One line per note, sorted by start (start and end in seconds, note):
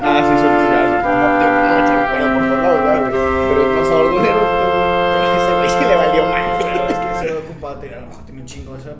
0.00 1.01 D4
0.00 1.03 F4
0.00 1.03 A4
0.00 2.07 F5
1.01 2.05 B3
1.01 2.07 D4
1.01 3.10 G4
2.07 3.09 C4
2.07 3.11 C4
2.07 4.14 E5
3.09 4.14 C3
3.09 4.12 G4
3.09 7.24 C5
4.13 7.24 F3
4.13 7.23 A4
4.13 7.24 F5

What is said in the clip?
Ah, sí, sueltas gas, güey. Ajá, pues digo, pues no me voy a echar un pedo por todos lados, güey, güey. Pero es más sordo un eructo, güey. Pero ese güey sí le valió mal. Pero es que se va ocupado tenía, a lo mejor tiene un chingo de esa